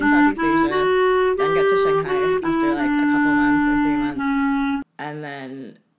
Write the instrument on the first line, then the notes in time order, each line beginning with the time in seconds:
clarinet
0.00 D4
0.36 E4
0.69 F#4
1.36 G4
2.05 F#4
2.41 E4
2.76 D4
4.15 C#4